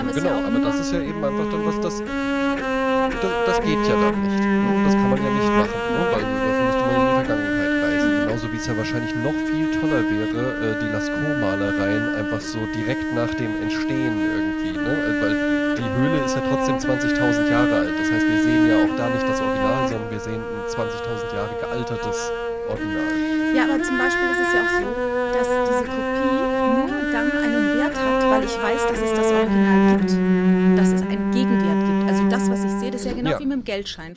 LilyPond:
\new Staff \with { instrumentName = "cello" } { \time 4/4 \tempo 4 = 58 cis'4 gis4 cis'8 c'8 ais8 gis8 | g4 gis8 ais8 c'4 d'4 | dis'2 d'2 | dis'2~ dis'16 d'4 c'8.~ |
c'16 d'4 dis'4 c'4 ais8.~ | ais2 dis'4 f'4 | b4 c'4 d'4 c'8 ais8 | a8 g8 fis4 g2 | }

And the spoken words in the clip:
eben, ist genau, ja auch aber nur. das ist ja eben einfach dann was, das das, das geht ja dann nicht. Ne? Mhm. Das kann man ja nicht machen, ne? Mhm. weil dafür müsste man in die Vergangenheit reisen. Mhm. Genauso wie es ja wahrscheinlich noch viel toller wäre, äh, die Lascaux-Malereien einfach so direkt nach dem Entstehen irgendwie, ne? Also, weil die Höhle ist ja trotzdem 20.000 Jahre alt. Das heißt, wir sehen ja auch da nicht das Original, sondern wir sehen ein 20.000 Jahre gealtertes Original. Ja, aber zum Beispiel ist es ja auch so, dass diese Kopie nur dann einen Wert hat, weil ich weiß, dass es das Original gibt dass es einen Gegenwert gibt. Also das, was ich sehe, das ist ja genau ja. wie mit dem Geldschein.